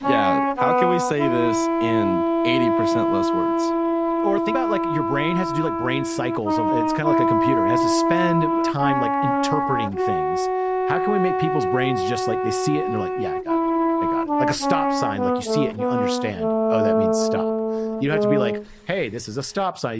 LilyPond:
\new Staff \with { instrumentName = "saxophone" } { \time 4/4 \tempo 4 = 103 cis'4 b4 e'2~ | e'1~ | e'2. dis'4 | e'2. cis'4~ |
cis'4 fis'2.~ | fis'2. e'4~ | e'8 d'8 cis'4 b8 a8 b4 | a2. gis4 | }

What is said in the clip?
Yeah. How can we say this in 80% less words? Or think about like your brain has to do like brain cycles of it's kind of like a computer. It has to spend time like interpreting things. How can we make people's brains just like they see it and they're like, yeah, I got it. I got it. Like a stop sign, like you see it and you understand, oh, that means stop. You don't have to be like, hey, this is a stop sign.